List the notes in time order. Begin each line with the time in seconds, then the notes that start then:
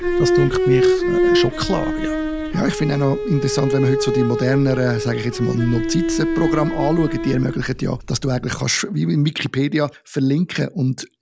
0.00 F4
0.50 F#4
0.99 F4
1.51 D#4
2.53 G#4
5.32 F#4
5.57 E4